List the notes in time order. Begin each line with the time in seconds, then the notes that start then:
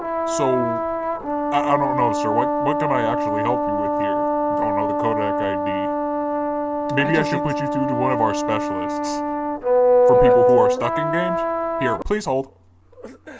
0.00 E4
1.22 D4
9.62 B3
10.79 E4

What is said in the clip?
So I, I don't know, sir. What what can I actually help you with here? You don't know the codec ID. Maybe I, just should put you through to one of our specialists. For uh, people who are stuck in games. Here, please hold.